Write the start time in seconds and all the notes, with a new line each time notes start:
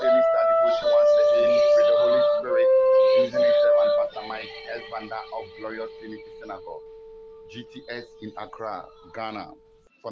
0.00 E5
0.82 D5
2.47 C5
3.33 D5
4.12 A4